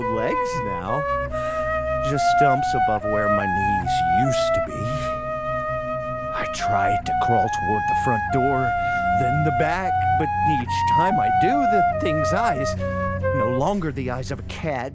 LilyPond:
\new Staff \with { instrumentName = "flute" } { \time 4/4 \tempo 4 = 141 b'2 cis''4 dis''4~ | dis''4 f''4 fis''4 dis''4 | gis''4 fis''4 e''4 dis''4~ | dis''2.~ dis''8 f''8~ |
f''8 fis''4 gis''2 f''8~ | f''2. fis''4 | gis''4 ais''4 fis''4 f''4 | dis''4 f''8 dis''8 cis''4 c''4 | }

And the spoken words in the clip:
legs now, just stumps above where my knees used to be. I tried to crawl toward the front door, then the back, but each time I do, the thing's eyes, no longer the eyes of a cat,